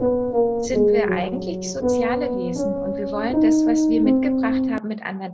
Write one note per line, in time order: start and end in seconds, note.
0.00 0.32 B3
0.32 0.69 A#3
0.73 1.06 G#3
1.06 1.80 F#3
1.81 2.55 B3
2.55 3.29 C#4
3.32 4.04 D#4
4.04 4.78 C4